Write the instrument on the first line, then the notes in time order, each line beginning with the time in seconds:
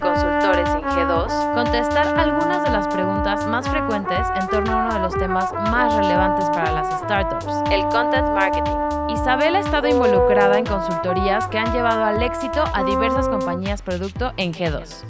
trombone
0.00 D4
0.82 C#4
1.27 D4
3.61 C#4
4.05 F#4
4.48 G4
4.69 F#4
4.88 E4
5.11 G4
5.29 F#4
5.54 E4
5.75 D4
6.61 F#4
7.01 E4
7.44 D4
9.81 B3
10.65 E4
11.07 F#4
11.50 E4
12.75 C4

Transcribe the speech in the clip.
consultores en G2, contestar algunas de las preguntas más frecuentes en torno a uno de los temas más relevantes para las startups, el content marketing. Isabel ha estado involucrada en consultorías que han llevado al éxito a diversas compañías producto en G2.